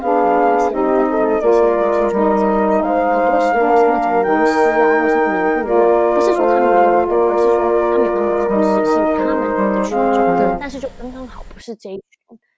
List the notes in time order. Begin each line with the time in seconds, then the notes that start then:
0.00 B3 D4 G#4 F5
0.71 C4 D#4 G4 D#5
1.10 A4
1.40 A#3 F4 A#4 D5
1.79 G#3
2.11 G3 D#4 D#5
2.82 G#3 C5 F5
3.52 A#3 D4 A#4
4.23 D#3 D#4 G5
5.63 A#3 F4 D5
6.35 A3 C5 F5
7.08 A#3 A#4 D5
8.13 G#3
8.47 G3 D#4 D#5
8.83 D#3
9.17 G#3 C5
9.57 G3
9.87 G#3 C4 G#4 F5
10.25 F3